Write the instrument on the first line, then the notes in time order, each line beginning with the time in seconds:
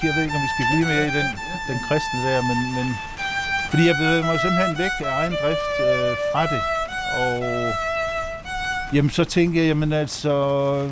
violin
0.00 G5
0.29 A5
0.81 F#5
1.07 G5
1.36 A5
3.17 G5
3.71 F#5
4.21 E5
4.75 F#5
5.03 E5
5.31 D5
6.36 E5
6.88 F#5
7.40 E5
8.43 F#5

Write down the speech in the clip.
Jeg ved ikke, om vi skal blive mere i den, den kristne der, men, men fordi jeg bevægede mig simpelthen væk af egen drift øh, fra det. Og jamen, så tænkte jeg, jamen altså...